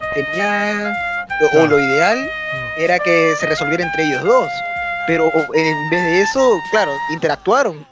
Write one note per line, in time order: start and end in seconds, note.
0.00 0.83 D#5
0.83 1.25 F5
1.29 1.69 G5
1.69 2.10 F5
2.10 2.95 D#5
2.98 3.39 D5
3.39 3.57 D#5
3.57 3.78 F5
3.81 4.24 G5
4.24 5.51 F5
5.53 5.91 A#5
5.91 6.33 A5
6.37 7.18 A#5